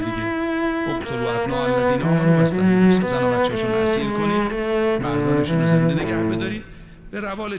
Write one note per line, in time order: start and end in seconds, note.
0.00 1.00 E4
1.03 1.49 A#3
1.49 1.99 B3
2.02 2.51 E3
2.51 3.01 F#3
3.01 3.51 B3
3.51 4.01 A3
4.01 4.50 G#3
4.50 5.00 A3
5.01 5.47 D3
5.47 5.97 E3
6.03 6.53 A2